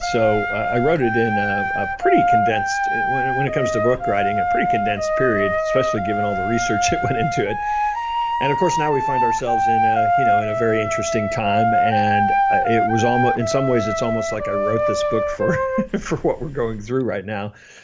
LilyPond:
\new Staff \with { instrumentName = "flute" } { \time 4/4 \tempo 4 = 121 f''2 g''2 | f''4 g''2 dis''4 | f''2 dis''2 | f''2. gis''4 |
ais''2 a''4 g''4 | f''4 e''2 f''4 | g''4. f''8 g''4 e''4~ | e''4 d''2 c''4 | }